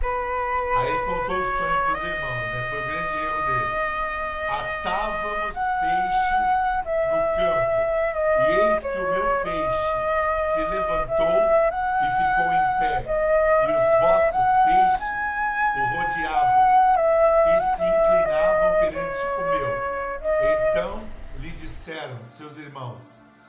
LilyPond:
\new Staff \with { instrumentName = "flute" } { \time 4/4 \tempo 4 = 92 b'2 cis''4 dis''4~ | dis''1~ | dis''8 fis''2 e''4.~ | e''8 dis''4 cis''4 dis''4.~ |
dis''4 e''4 fis''2 | dis''4 e''4 fis''4 gis''4~ | gis''4 fis''4 e''4 fis''16 e''8. | dis''4 cis''2 dis''4 | }